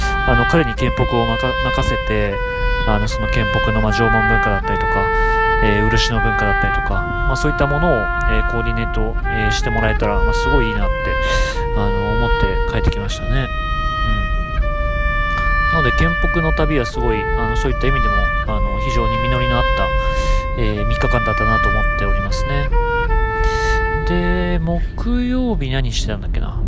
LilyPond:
\new Staff \with { instrumentName = "oboe" } { \time 4/4 \tempo 4 = 78 g'4 c''2 b'4 | c''4 g'4 a'2 | g'4 f'2. | g'8 gis'8 ais'4 c''4 ais'4~ |
ais'4 dis''2 d''4~ | d''2 a'4 d''4 | c''2. d''4~ | d''4 c''8 ais'8 a'2 | }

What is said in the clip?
あの、彼に建北を任せて、あの、その建北の、ま、縄文文化だったりとか、えー、漆の文化だったりとか、まあ、そういったものを、えー、コーディネート、えー、してもらえたら、まあ、すごいいいなって、あの、思って帰ってきましたね。なので、建北の旅はすごい、あの、そういった意味でも、あの、非常に実りのあった、えー、3日間だったなと思っておりますね。で、木曜日何してたんだっけな？